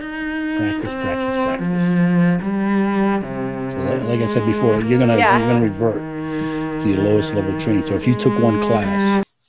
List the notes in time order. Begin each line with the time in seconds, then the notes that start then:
0.00 D#4
0.85 C4
1.59 F3
2.41 G3
3.21 C3
4.01 G#3
4.81 A#3
5.61 D#3
8.02 G#3
8.84 G3